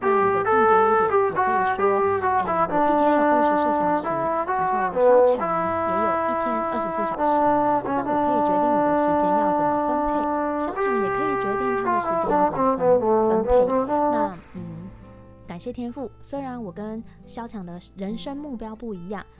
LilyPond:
\new Staff \with { instrumentName = "trombone" } { \time 4/4 \tempo 4 = 134 g'4 a'4. g'8 fis'4 | g'4 fis'8 e'8 d'2~ | d'4 e'4 fis'4 b4 | e'1 |
d'4. cis'8 d'2~ | d'1 | g'2~ g'8 f'8 e'8 d'8 | c'8 b8 a4 b8 c'8 d'4 | }